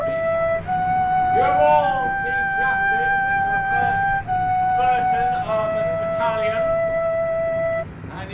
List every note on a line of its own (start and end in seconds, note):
0.00 0.60 E5
0.65 1.82 F#5
1.82 4.22 G5
4.25 5.44 F#5
5.44 7.83 E5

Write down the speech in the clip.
me. You have all been drafted into the 1st Burton Armoured Battalion, and